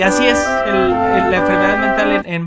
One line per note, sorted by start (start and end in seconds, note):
0.00 0.44 B3
0.00 0.45 D4
0.00 0.89 G4
0.00 0.44 D5
0.44 0.88 C4
0.44 1.34 C4
0.44 0.88 E5
0.88 1.33 A3
0.88 1.34 A4
0.88 1.32 F5
1.33 1.76 B3
1.33 1.74 D4
1.33 2.22 G4
1.33 1.77 D5
1.74 1.96 C4
1.74 2.20 C4
1.74 2.00 E5
1.98 2.20 D4
1.98 2.22 D5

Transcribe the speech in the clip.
así es la enfermedad mental en,